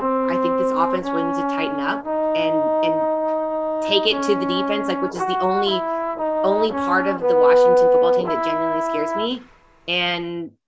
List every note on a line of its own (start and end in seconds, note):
0.00 1.01 C4
1.01 2.04 C#4
2.04 4.10 D#4
4.10 5.13 C#4
5.19 5.67 F#4
5.67 6.17 E4
6.17 6.69 D#4
6.70 7.19 C#4
7.19 8.23 B3
8.27 9.30 E4